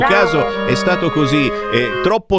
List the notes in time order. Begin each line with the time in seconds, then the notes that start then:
0.00 A#3 A#4 C#5 F5
0.28 G#3
0.53 G3 D#5
1.04 G#3 G#4
1.61 C5
1.87 F#4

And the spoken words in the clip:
bravo. caso è stato così. Eh, troppo